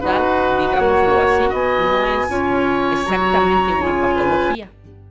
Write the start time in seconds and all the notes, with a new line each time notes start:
0.00 D#4 F#4 B4 F#5
0.78 A#3 C#5
1.49 B3 D#5 G#5
2.28 C#4 F4 C#5
3.05 F#3 F#4 A#5
3.78 C#3 F4 G#5
4.15 B4